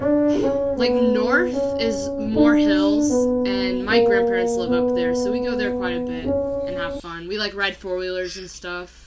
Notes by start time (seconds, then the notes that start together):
0.00 D4
0.42 C#4
0.77 B3
1.53 C#4
2.35 D4
3.09 B3
3.91 A#3
4.66 B3
6.25 C#4